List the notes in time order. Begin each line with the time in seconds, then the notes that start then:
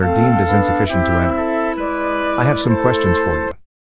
0.00 A3 C4 A4 F5
0.45 B3 D4
0.85 C4 E4 G4 E5
1.36 A4
1.76 G#3 B4 D5
2.62 A3 A4 C5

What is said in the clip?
are deemed as insufficient to enter. I have some questions for you.